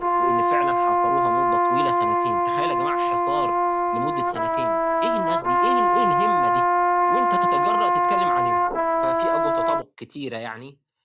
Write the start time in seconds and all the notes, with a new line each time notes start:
0.00 F4
4.34 E4
5.43 F4
8.74 E4